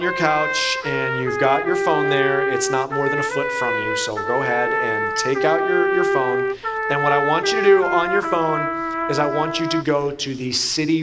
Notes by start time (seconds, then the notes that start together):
0.00 C5
0.83 A#4
1.25 G#4
1.65 G4
2.91 A4
3.30 B4
4.15 A4
5.34 G4
6.63 A4
7.42 G4
7.81 F4
8.23 E4